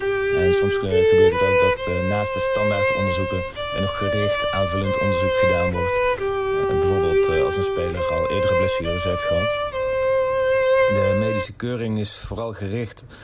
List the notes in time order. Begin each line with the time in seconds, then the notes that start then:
0.00 G4
0.90 A4
1.31 B4
1.76 C5
3.55 D5
4.83 C5
5.73 B4
6.18 G4
7.95 C5
8.83 D5
9.72 C5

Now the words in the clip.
En soms eh, gebeurt het ook dat eh, naast de standaard onderzoeken er nog gericht aanvullend onderzoek gedaan wordt. Eh, bijvoorbeeld als een speler al eerdere blessures heeft gehad. De medische keuring is vooral gericht